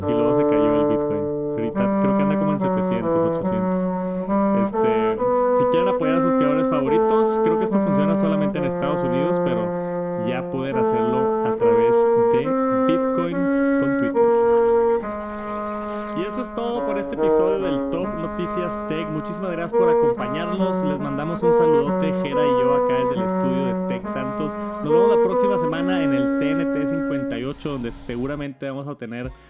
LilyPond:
\new Staff \with { instrumentName = "bassoon" } { \time 4/4 \tempo 4 = 70 d2 g4 fis8 e8 | fis4 g8 a8 b4 c'4 | a4 g4 f2~ | f8 a4 ais4 c'4 cis'8~ |
cis'8 ais4 gis2 cis8 | dis8 cis8 gis2 ais8 gis8 | fis8 gis8 ais8 fis8 b4 fis4 | gis4 ais8 b8 cis'2 | }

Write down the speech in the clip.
y luego se cayó el Bitcoin. Y ahorita creo que anda como en 700, 800. Este, si quieren apoyar a sus creadores favoritos, creo que esto funciona solamente en Estados Unidos, pero ya pueden hacerlo a través de Bitcoin con Twitter. Y eso es todo por este episodio del Top Noticias Tech. Muchísimas gracias por acompañarnos. Les mandamos un saludote, Jera y yo, acá desde el estudio de Tech Santos. Nos vemos la próxima semana en el TNT 58, donde seguramente vamos a tener